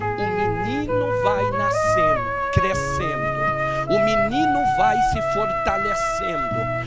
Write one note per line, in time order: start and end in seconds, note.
0.00 0.85 G#4
0.87 1.51 B4
1.51 1.73 C#5
1.73 2.16 D#5
2.16 2.99 C#5
2.99 3.85 D#5
3.86 4.29 E5
4.30 5.14 F#5
5.14 6.85 E5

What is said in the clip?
O menino vai nascendo, crescendo. O menino vai se fortalecendo.